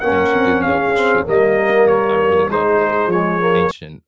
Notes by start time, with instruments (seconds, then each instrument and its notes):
0.00 tuba A#3, trombone C#4, horn A#4, trumpet F#5
0.33 tuba C4
0.61 tuba C#4, horn G#4, trumpet F5
0.95 trombone C4
1.23 tuba G3, trombone A#3, horn A#4, trumpet D#5
1.87 trumpet C#5
2.48 tuba G#3, trombone D#4, horn G#4, trumpet C5
3.06 tuba F3, trombone G#3, trumpet C#5
3.39 trombone A#3